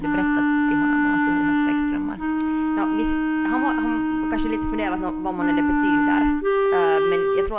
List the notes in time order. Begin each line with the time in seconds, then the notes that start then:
0.01 D4
2.16 D#4
5.37 D4
6.41 G4